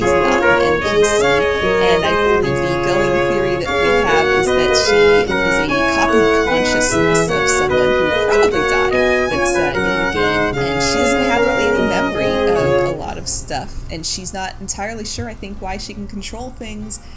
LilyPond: <<
  \new Staff \with { instrumentName = "violin" } { \time 4/4 \tempo 4 = 148 cis''2 dis''4 f''8 dis''8~ | dis''2 cis''2~ | cis''4 f''4 fis''4 dis''4 | f''4 fis''4 gis''4 fis''4~ |
fis''4 e''4 fis''4 dis''4~ | dis''8 e''8 fis''4 gis''2 | fis''2 f''2~ | f''4 dis''2 cis''4 | }
  \new Staff \with { instrumentName = "trumpet" } { \time 4/4 gis'4 ais'8 cis''4 c''8 cis''4~ | cis''4 c''4 gis'2~ | gis'4 cis''2 b'4~ | b'4 ais'4 cis''2 |
b'2 cis''4 b'4~ | b'4 cis''4 dis''4 cis''8 b'8 | ais'4 c''4 gis'2 | ais'2 gis'2 | }
  \new Staff \with { instrumentName = "horn" } { \time 4/4 f'2 gis'2 | ais'4 gis'8 fis'8 f'2~ | f'4 gis'4 fis'2 | gis'4 cis'4 e'2 |
dis'4 gis'4 fis'2 | gis'4 fis'2 f'4 | cis'4 dis'4 cis'2~ | cis'2 c'4 f'4 | }
  \new Staff \with { instrumentName = "tuba" } { \time 4/4 cis'8 c'8 ais4 gis4 cis'4 | fis4 gis4 cis2~ | cis4 cis'8 b8 ais4 b8 ais8 | gis4 fis4 cis'4 a4 |
b4 e4 ais4 b4 | ais8 gis8 ais4 b4 cis'4 | fis4 gis4 cis4 cis'8 c'8 | ais8 gis8 fis4 gis4 cis4 | }
>>